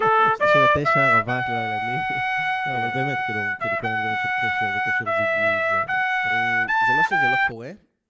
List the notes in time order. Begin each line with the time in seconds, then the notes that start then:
0.00 A4
0.39 D5
0.84 E5
1.27 F#5
3.60 E5
3.83 F#5
5.05 E5
5.87 F#5
6.67 A5
7.10 G5